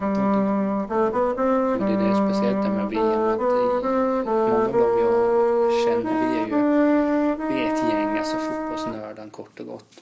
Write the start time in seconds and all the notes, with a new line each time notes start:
0.00 G3
0.88 A3
1.12 B3
1.36 C4
1.78 G3
2.93 A3
3.37 B3
3.81 C4
4.24 A3
4.71 A#3
6.02 D#4
6.50 D4
7.37 D#4